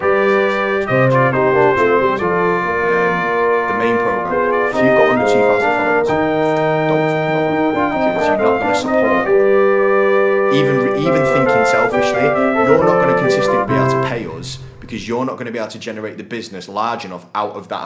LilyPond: <<
  \new Staff \with { instrumentName = "trumpet" } { \time 4/4 \tempo 4 = 136 d''2 dis''8 d''8 c''4~ | c''4 d''2.~ | d''4.~ d''16 c''8 d''8 dis''4 f''16~ | f''4.~ f''16 g''2~ g''16~ |
g''2. f''4 | dis''4 d''2.~ | d''4 e''4 f''4 g''8 f''8 | e''4 d''2 c''4 | }
  \new Staff \with { instrumentName = "horn" } { \time 4/4 b'2 c''4 g'4 | f'8 g'8 a'4 ais'2~ | ais'4.~ ais'16 gis'4 g'4 c''16~ | c''8. ais'2.~ ais'16~ |
ais'2 dis''4. d''8 | c''4 b'2.~ | b'4 c''2 d''4~ | d''8 c''4. b'4 g'4 | }
  \new Staff \with { instrumentName = "trombone" } { \time 4/4 g'2~ g'8 f'8 dis'8 d'8 | c'4 f'2.~ | f'2~ f'8. dis'4~ dis'16~ | dis'8. d'4 dis'2~ dis'16~ |
dis'4. f'8 dis'8 d'8 c'8 d'8 | dis'8 f'8 g'2.~ | g'2 a'4 g'4~ | g'8 a'16 ais'16 a'4 g'8 f'8 e'4 | }
  \new Staff \with { instrumentName = "tuba" } { \time 4/4 g2 c4 c'8 ais8 | a8 g8 f4 ais2~ | ais4.~ ais16 b4 c'8 ais8 gis16~ | gis8. ais4 dis2~ dis16~ |
dis4 dis'8 d'8 c'8 ais8 a8 b8 | c'4 g2.~ | g4 c'8 b8 a4 b4 | c'4 f4 g4 c4 | }
>>